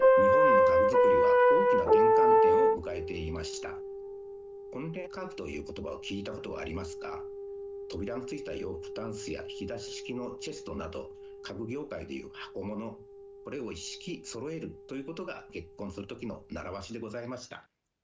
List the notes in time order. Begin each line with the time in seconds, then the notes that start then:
0.00 C5
0.92 B4
1.87 A4
2.80 G4